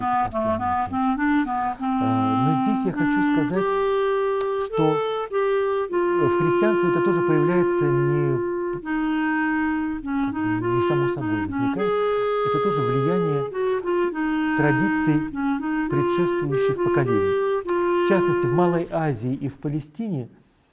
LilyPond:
\new Staff \with { instrumentName = "clarinet" } { \time 4/4 \tempo 4 = 102 b8 a8 b8 c'8 d'8 b8 c'4~ | c'4 d'4 g'2 | a'4 g'4 f'2~ | f'2. dis'4~ |
dis'4 cis'8 dis'8 f'4 dis'8 cis'8 | gis'2. fis'8 f'8 | dis'2 cis'8 dis'8 f'4 | g'8 f'8 g'4 f'2 | }